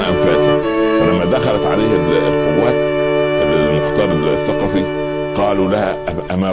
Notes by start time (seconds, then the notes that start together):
0.00 D3 F#4 A4 D5
0.62 A3 E4 C#5
1.19 D3 F#4 D5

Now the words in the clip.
أنفاسه. فلما دخلت عليه القوات المختار الثقفي قالوا لها أما